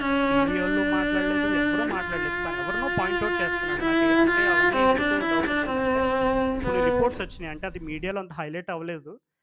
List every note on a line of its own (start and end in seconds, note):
0.00 0.47 C#4
0.47 1.89 D4
1.91 3.80 F4
3.80 4.27 E4
4.27 4.73 F4
4.73 4.96 C4
4.98 5.21 D4
5.21 5.44 E4
5.46 5.66 D4
5.66 6.60 C4
6.63 7.10 B3